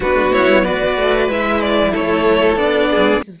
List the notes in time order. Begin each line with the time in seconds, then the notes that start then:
0.00 B3 D4 F#4 B4
0.31 E4 C#5
0.61 F#4 B4 D5
0.97 A3
1.28 G#3 E4 E5
1.60 D5
1.92 A3 A4 C#5
2.56 B3 D4 D5
2.90 G#4